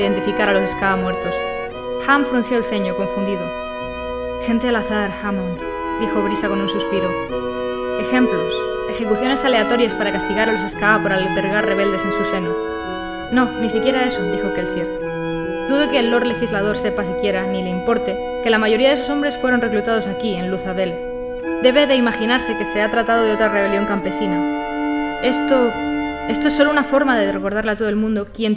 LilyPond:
<<
  \new Staff \with { instrumentName = "violin" } { \time 4/4 \tempo 4 = 70 b'4 cis''4 dis''2~ | dis''2~ dis''8 b'4 cis''8~ | cis''8 dis''2 e''4 fis''8~ | fis''8 gis''4 e''4 fis''4.~ |
fis''4. gis''2 fis''8~ | fis''1~ | fis''4 gis''2 e''4 | f''1 | }
  \new Staff \with { instrumentName = "flute" } { \time 4/4 fis'2 b'2~ | b'2~ b'8 gis'4 ais'8~ | ais'8 b'2. a'8~ | a'8 gis'4 cis''2 b'8~ |
b'1~ | b'1~ | b'2. a'4~ | a'1 | }
  \new Staff \with { instrumentName = "clarinet" } { \time 4/4 dis'4 fis'2.~ | fis'2~ fis'8 e'4.~ | e'8 fis'2 b8 cis'8 dis'8~ | dis'8 e'2. dis'8 |
cis'8 dis'4 e'2 dis'8~ | dis'1~ | dis'4 e'2. | d'1 | }
  \new Staff \with { instrumentName = "tuba" } { \time 4/4 b4 ais4 b2~ | b2~ b8 e'8 dis'8 cis'8~ | cis'8 b4 a4 gis4 fis8~ | fis8 e4 a8 gis8 a8 fis8 b8 |
a8 gis8 fis8 e8 fis8 gis8 e8 b8~ | b1~ | b4 e'2 cis'4 | d'1 | }
>>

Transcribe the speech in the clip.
identificar a los Ska muertos. Ham frunció el ceño, confundido. Gente al azar, Hammond, dijo Brisa con un suspiro. Ejemplos. Ejecuciones aleatorias para castigar a los Ska por albergar rebeldes en su seno. No, ni siquiera eso, dijo Kelsier. Dudo que el Lord Legislador sepa siquiera, ni le importe, que la mayoría de esos hombres fueron reclutados aquí, en Luzadel. Debe de imaginarse que se ha tratado de otra rebelión campesina. Esto... Esto es solo una forma de recordarle a todo el mundo quién